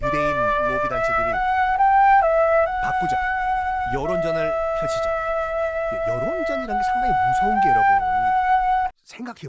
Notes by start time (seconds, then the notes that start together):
0.01 D5
0.90 E5
1.32 F#5
1.77 G5
2.22 E5
2.65 F#5
4.03 E5
6.67 F#5
7.55 G5
7.99 F#5